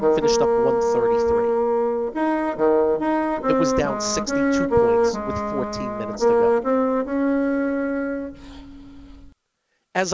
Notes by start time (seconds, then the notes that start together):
0.00 D#3
0.20 A#3
2.14 D#4
2.57 D#3
2.99 D#4
3.41 C4
3.83 G#3
4.26 C#4
4.69 A#3
5.12 G#3
6.19 A#3
6.63 C4
7.05 C#4